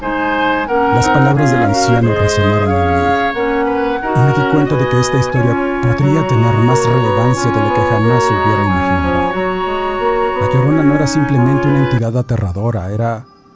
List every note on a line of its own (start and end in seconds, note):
0.00 0.67 G#3
0.00 0.67 D#4
0.00 0.67 C5
0.00 0.67 G#5
0.67 1.00 A#3
0.67 0.99 C#4
0.67 1.34 A#4
0.67 1.34 F#5
0.99 1.34 C4
0.99 1.33 D#4
1.34 2.00 C#4
1.34 1.68 F4
1.34 1.67 G#4
1.34 2.02 F5
1.67 2.01 F#4
1.67 2.01 A#4
2.01 2.69 G#3
2.01 3.34 G#4
2.01 2.68 C5
2.01 2.66 D#5
2.66 3.33 C#4
2.66 3.65 C#5
2.66 3.32 F5
3.33 4.00 A#3
3.33 4.00 C#4
3.33 4.67 F#5
3.65 3.98 B4
4.02 4.34 D#4
4.02 5.35 F#4
4.02 4.65 A#4
4.34 4.67 C#4
4.65 5.34 B3
4.65 5.32 D#5
4.65 5.99 G#5
5.34 6.01 C#4
5.34 6.00 F4
5.34 11.66 C#5
5.99 6.33 F#3
5.99 7.33 F#4
5.99 7.33 A#5
6.33 6.66 G#3
6.67 7.00 A#3
7.02 7.35 B3
7.33 7.66 C#4
7.33 8.00 F4
7.33 8.01 G#5
7.66 8.00 B3
8.01 8.32 A#3
8.01 8.66 F#4
8.01 8.66 A#5
8.32 8.65 G#3
8.66 9.01 F#3
8.66 9.29 C#4
8.66 9.32 G#5
9.02 9.33 F3
9.29 9.65 F#3
9.29 10.96 F#4
9.29 10.68 A#5
9.65 9.98 G#3
9.98 10.32 A#3
10.33 10.66 B3
10.69 11.34 C#4
10.69 11.99 G#5
11.00 11.33 D#4
11.34 11.99 C#3
11.34 11.99 F4
11.66 11.99 B4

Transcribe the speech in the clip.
Las palabras del anciano resonaron en mí. Y me di cuenta de que esta historia podría tener más relevancia de la que jamás hubiera imaginado. La Llorona no era simplemente una entidad aterradora, era